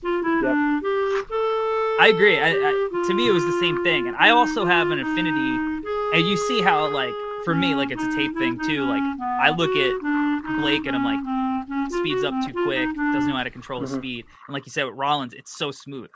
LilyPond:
\new Staff \with { instrumentName = "clarinet" } { \time 4/4 \tempo 4 = 144 f'8 e'8 d'4 g'4 a'4~ | a'2 g'4 f'4~ | f'2 dis'4 f'4 | dis'2 gis'2~ |
gis'2 cis'4 dis'4 | e'8 dis'8 cis'4 b4 fis'4 | d'4 dis'4 cis'4 c'4 | cis'8 f'8 fis'8 c'8 f'8 dis'8 d'4 | }